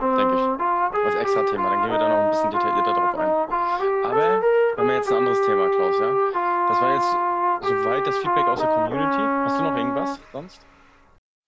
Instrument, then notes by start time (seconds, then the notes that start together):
trombone
0.00 C4
0.58 F4
0.93 G#4
1.24 G4
1.57 F4
1.90 D#4
2.53 F4
3.16 D#4
3.50 F4
3.80 G4
4.11 A4
4.42 A#4
4.77 G#4
5.06 G4
6.33 F4
7.63 G4
8.25 F4
8.58 D#4
8.91 C#4